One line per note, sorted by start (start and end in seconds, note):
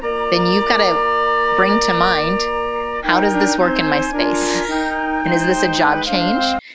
0.00 3.04 A#3
0.00 3.03 F4
0.00 3.05 D5
0.00 3.02 A#5
3.02 4.13 D#4
3.02 3.31 D#4
3.02 3.60 A#4
3.02 3.57 G5
3.31 3.57 D4
3.57 4.10 C4
3.57 4.14 C5
3.57 4.68 G#5
4.10 4.65 D4
4.10 4.68 F4
4.10 5.24 A#4
4.67 5.22 D#4
4.67 6.05 D#4
4.67 6.05 G5
5.25 6.59 G#3
5.25 5.79 C5
5.79 6.06 B4
6.05 6.32 D4
6.05 6.59 C5
6.05 6.59 F5
6.32 6.59 C4